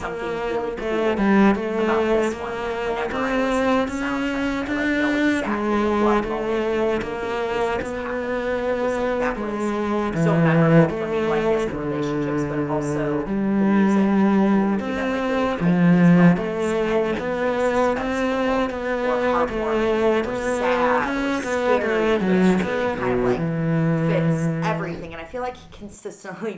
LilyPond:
\new Staff \with { instrumentName = "cello" } { \time 4/4 \tempo 4 = 77 ais4 a8 g8 a4 ais4 | c'4 cis'4 d'4 gis4 | a4 ais4 b2 | gis4 e4 a4 d4~ |
d4 g2 c'4 | f4 a4 b4 c'4 | b4 a4 b4 cis'8 b8 | a8 fis8 b8 b,8 e2 | }